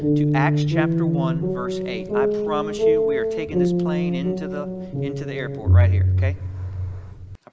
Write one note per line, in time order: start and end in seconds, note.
0.00 0.70 D3
0.70 1.41 E3
1.41 2.09 F#3
2.09 2.78 G#3
2.78 3.49 A3
3.53 4.23 F3
4.23 4.93 F#3
4.93 5.63 C#3
5.65 6.35 F#2